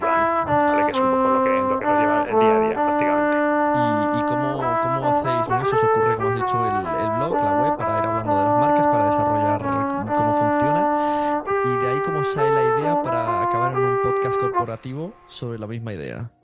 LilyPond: \new Staff \with { instrumentName = "trombone" } { \time 4/4 \tempo 4 = 131 e'4 d'4 c'2 | d'4 a4 d'2~ | d'2 e'4 d'8 e'8 | fis'16 g'16 a'4 g'8 fis'4 e'4 |
d'4 e'4 d'2~ | d'4 cis'4 d'2~ | d'4 g'2 a'4 | d'8 e'8 f'4 g'4.~ g'16 f'16 | }